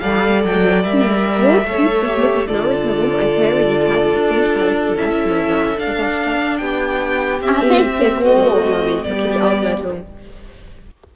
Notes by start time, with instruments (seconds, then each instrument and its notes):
0.00 cello G3, viola A4, violin D5 F5
0.43 cello F#3, violin G5
0.83 cello G3, viola A#4, violin E5
1.64 cello A3, viola A4, violin C#5
2.06 viola G4
2.47 cello D3, viola F4, violin A4 D5
4.13 cello D4
4.95 cello C#4, viola E4, violin E5
5.76 viola D4, cello D4, violin F5
6.57 cello B3, violin G4 G5
7.40 cello C4, viola C4, violin E5
8.22 viola A3, violin F#4 D#5
9.03 cello G3, viola B3, violin D5
9.09 violin G4